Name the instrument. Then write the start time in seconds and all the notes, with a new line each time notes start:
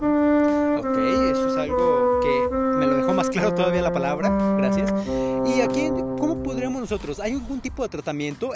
bassoon
0.00 D4
0.81 C4
1.67 B3
2.49 C4
3.35 F3
4.20 G3
5.04 C3